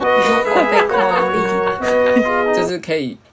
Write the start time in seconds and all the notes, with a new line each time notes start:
0.00 B3 F#4 B4 D#5
0.23 A#3
0.44 G#3 G#4 E5
0.88 A#3 F#4 C#5
1.09 B4
1.32 F#3 A#4
1.79 B3 B4 D#5
2.24 F4 G#4
2.46 D#4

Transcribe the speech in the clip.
你说我被夸力，就是可以